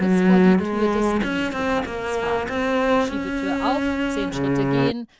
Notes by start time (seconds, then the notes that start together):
0.00 F#3
0.59 G#3
1.23 C#4
1.52 C4
1.85 A#3
2.49 C4
3.08 C#4
4.32 C#3